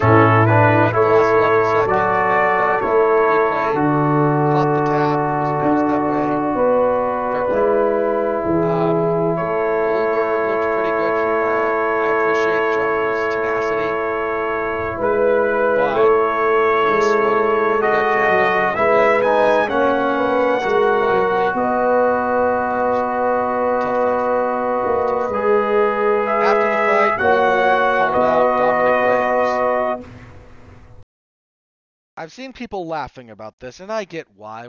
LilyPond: <<
  \new Staff \with { instrumentName = "trumpet" } { \time 4/4 \tempo 4 = 64 a'8 b'8 cis''4 d''4 cis''4 | d''1~ | d''2 cis''2~ | cis''1 |
b'4 cis''2 dis''4 | e''8 gis''8 fis''2 dis''4~ | dis''1 | e''4 fis''4 dis''2 | }
  \new Staff \with { instrumentName = "horn" } { \time 4/4 e'4 a'2.~ | a'2. b'4~ | b'4 gis'4 a'2~ | a'1 |
b'4 a'2. | b'4 cis''8 b'8 ais'4 b'4~ | b'1~ | b'4 cis''4 b'2 | }
  \new Staff \with { instrumentName = "trombone" } { \time 4/4 cis'8 d'8 e'4 fis'4 e'4 | fis'1 | e'1~ | e'1~ |
e'2. fis'4 | e'8 dis'8 cis'4 fis'2~ | fis'2. gis'4~ | gis'4 fis'2. | }
  \new Staff \with { instrumentName = "tuba" } { \time 4/4 a,4 a4 fis4 a4 | d2 d'4 b4 | gis4 e4 a2~ | a1 |
gis4 a4 gis4. fis8 | gis4 ais4 gis8 fis8 b4~ | b2~ b8 ais8 gis4~ | gis4 ais4 b2 | }
>>